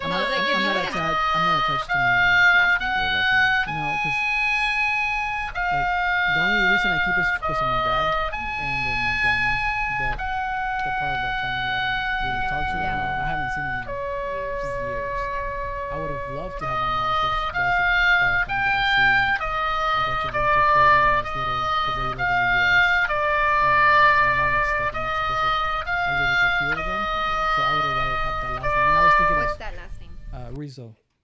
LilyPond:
\new Staff \with { instrumentName = "oboe" } { \time 4/4 \tempo 4 = 65 cis''4 dis''4 f''4 fis''4 | gis''2 f''2 | dis''4 gis''2 fis''4~ | fis''2. cis''4~ |
cis''2 dis''4 f''4 | g''4 dis''4 d''4 dis''4 | f''4 d''2 dis''4 | f''4 dis''2 d''4 | }